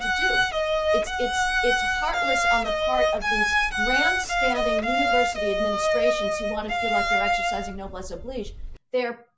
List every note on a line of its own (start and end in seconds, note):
0.00 0.51 F#5
0.51 1.05 D#5
1.06 2.12 F#5
2.12 2.64 F5
2.64 3.18 D#5
3.21 3.71 G#5
3.71 4.24 F#5
4.28 4.54 F5
4.54 4.81 D#5
4.82 5.34 F5
5.34 6.67 D#5
6.67 7.75 F5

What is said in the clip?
to do it's it's it's heartless on the part of these grandstanding university administrations who want to feel like they're exercising noblesse oblige. They're